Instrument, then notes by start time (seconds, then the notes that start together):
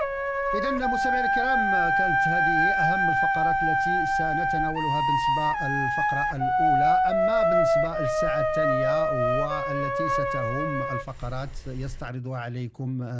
flute
0.00 C#5
0.80 G5
4.74 A#5
5.53 G#5
6.37 F#5
7.09 E5
7.91 D#5
9.48 C#5